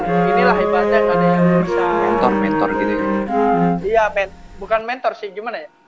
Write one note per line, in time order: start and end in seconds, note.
0.00 0.28 F3
0.00 1.38 G#4
0.00 0.85 C#5
0.00 0.54 F5
0.28 0.55 F#3
0.57 1.11 G#3
0.57 1.10 D#5
0.85 1.66 C5
1.10 1.65 F3
1.10 1.35 F5
1.35 1.64 F#4
1.35 1.62 D#5
1.62 1.90 A#3
1.62 2.18 F4
1.62 3.27 A#4
1.62 2.70 C#5
1.90 2.17 G#3
2.19 2.46 G3
2.19 3.26 D#4
2.47 2.70 D#3
2.70 2.98 G#3
2.70 3.26 C5
3.00 3.27 G3
3.26 3.53 G#3
3.26 3.80 C4
3.26 3.81 G#4
3.26 3.80 F5
3.53 3.80 F3